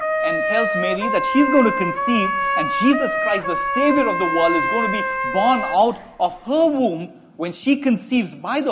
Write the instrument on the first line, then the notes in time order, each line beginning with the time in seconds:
trumpet
0.00 D#5
1.00 C5
1.95 C#5
2.91 D#5
3.42 C#5
3.88 C5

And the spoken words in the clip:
and tells Mary that she's going to conceive and Jesus Christ, the Savior of the world, is going to be born out of her womb when she conceives by the